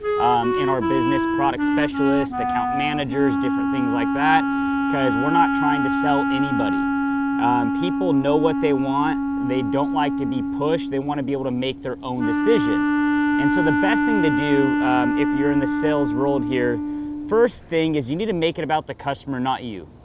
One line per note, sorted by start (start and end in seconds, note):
0.00 0.38 G#4
0.38 0.76 F#4
0.77 1.53 E4
1.54 1.89 D4
1.89 2.27 C#4
2.28 3.04 B3
3.06 12.16 C#4
12.16 17.48 D4